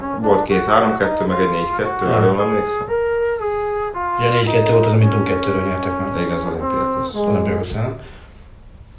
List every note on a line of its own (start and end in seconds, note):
0.00 0.21 C#4
0.21 0.48 D4
0.49 1.02 F#4
1.02 1.28 D#4
1.29 1.82 F4
1.82 2.35 F#4
2.38 2.88 G#4
2.88 3.39 A#4
3.39 3.92 G#4
3.93 4.45 F4
4.45 4.98 D#4
4.99 6.59 C#4
6.60 7.12 C4
7.12 7.65 G#3